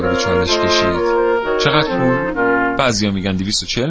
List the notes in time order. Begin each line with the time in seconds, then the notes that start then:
0.00 C4 F4 A#4 C#5
0.23 A#3
0.45 A3 F4 C5 D#5
0.93 A#3 A#4 C#5
1.15 C5
1.42 D#3 F#4 C#5
1.67 D#4
1.85 F3 C4 A4 C5
2.12 C#4
2.23 D#4
2.33 A#2 C#4 F4 A#4